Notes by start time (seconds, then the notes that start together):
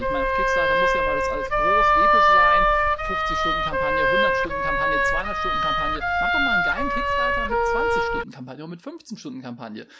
0.00 C5
1.50 D5
2.97 D#5
3.72 C5
4.49 C#5
5.23 D#5
6.00 F5
6.75 C#5
7.49 A#4